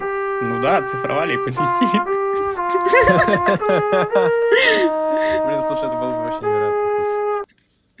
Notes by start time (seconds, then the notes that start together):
0.00 G4
1.56 F4
2.05 G4
2.56 F4
3.59 G#4
4.10 A#4
4.63 D#4
6.42 G#4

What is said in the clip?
Ну да, оцифровали и поместили. Блин, слушай, это было бы вообще невероятно круто.